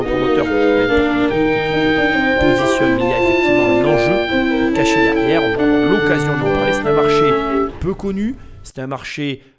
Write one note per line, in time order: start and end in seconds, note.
0.00 0.25 B3
0.00 0.89 D#4
0.00 0.46 F#4
0.00 0.43 D#5
0.25 0.47 A#3
0.44 0.88 G#3
0.44 0.90 B4
0.44 1.29 F5
0.88 1.30 A#3
0.88 1.31 D4
0.88 2.17 A#4
1.29 1.73 D#3
1.29 2.39 D#4
1.29 2.99 G5
1.73 1.94 D#4
1.97 2.13 D4
2.13 2.34 C4
2.13 3.43 C5
2.36 2.57 D4
2.36 2.58 F4
2.58 2.80 E4
2.58 2.78 G4
2.78 3.01 C4
2.78 2.99 E4
2.99 4.27 F4
2.99 3.22 F4
2.99 3.84 A5
3.23 3.42 E4
3.42 3.63 D4
3.42 4.28 D5
3.65 3.85 C4
3.85 4.28 A#3
3.85 4.70 G5
4.27 4.71 C4
4.27 5.55 E4
4.27 4.50 C5
4.50 4.71 A#4
4.71 5.56 C#4
4.71 6.42 A4
4.71 5.15 A5
5.15 5.57 G5
5.56 5.99 D4
5.56 7.26 D4
5.56 6.43 F#5
5.99 6.41 D3
6.41 6.82 G3
6.41 6.82 B4
6.41 6.84 G5
6.82 7.67 A3
6.82 7.45 A4
6.82 7.69 E5
7.26 7.68 C#4
7.49 7.70 G4